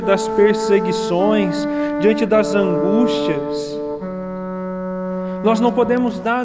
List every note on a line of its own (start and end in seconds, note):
0.00 1.13 A3
1.17 2.28 D4
2.28 3.98 D3
3.99 6.26 F#3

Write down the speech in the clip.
das perseguições, diante das angústias. Nós não podemos dar